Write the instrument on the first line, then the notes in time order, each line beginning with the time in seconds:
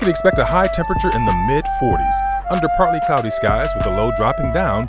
flute
0.00 E5
0.79 A5
1.61 G5
2.43 F5
3.22 E5